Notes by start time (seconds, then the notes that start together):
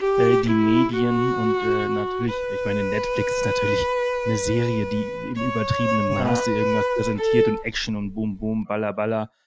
0.00 G4
0.47 E4
0.92 F#4
2.27 B4
5.36 C#5
6.24 B4
7.17 A4